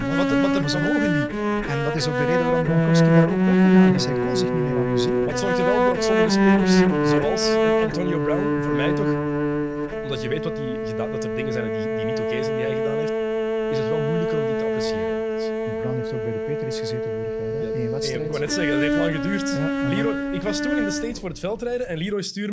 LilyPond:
\new Staff \with { instrumentName = "cello" } { \time 4/4 \tempo 4 = 91 cis'4 d'4 gis8 ais8 b4 | e4 fis4 b,2 | b4 a8 g8 fis8 d8 a4 | d2. a4~ |
a1~ | a1~ | a1 | d'4 cis'2 d'4 | }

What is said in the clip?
dat. Wat- en- wat er- maar ze wat- mogen niet. En dat is ook de reden waarom Gronkowski daar ook weggegaan Mhm. is. Hij kon zich niet meer amuseren. Maar het zorgt er wel voor dat sommige spelers, zoals Antonio Brown, voor mij toch, omdat je weet wat die gedaan, dat er dingen zijn die, die niet oké zijn die hij gedaan heeft, is het wel moeilijker om die te appreciëren ergens. Brown heeft ook bij de Patriots gezeten vorig jaar. Hè? Ja, Eén Ik wedstrijd. wou net zeggen, dat heeft lang geduurd. Ja, dan- Leroy, ik was toen in de States voor het veldrijden en Leroy stuurde